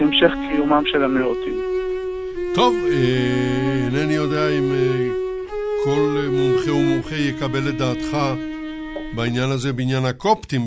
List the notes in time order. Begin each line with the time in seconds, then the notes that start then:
0.00 C#4
0.79 F#4
2.34 F4
3.13 C#4
3.90 F#4
5.48 G#4
6.24 F#4
6.63 E4
7.04 D#4